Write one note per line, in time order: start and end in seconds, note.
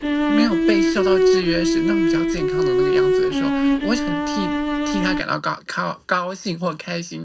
0.02 0.49 D4
0.49 0.95 E4
0.95 1.43 F#4
1.43 2.37 E4
2.37 3.31 F#4
3.31 3.79 C#4
3.80 5.22 D4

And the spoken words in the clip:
没有被受到制约时，那种比较健康的那个样子的时候，我会很替替他感到高高高兴或开心。